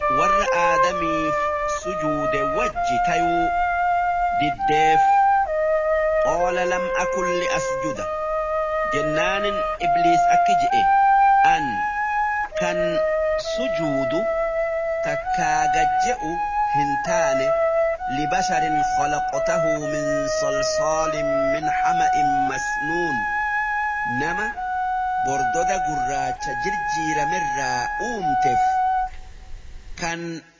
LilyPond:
\new Staff \with { instrumentName = "flute" } { \time 4/4 \tempo 4 = 66 d''8 c''8 d''4 dis''4 f''4~ | f''4 g''4 dis''4 c''4~ | c''8. dis''2 f''4 g''16~ | g''8. gis''4 dis''4 e''4~ e''16~ |
e''8. fis''4 gis''4 e''4 fis''16~ | fis''4~ fis''16 e''8 dis''4. e''8 fis''16~ | fis''8. gis''2~ gis''16 fis''4~ | fis''4 gis''2 fis''4 | }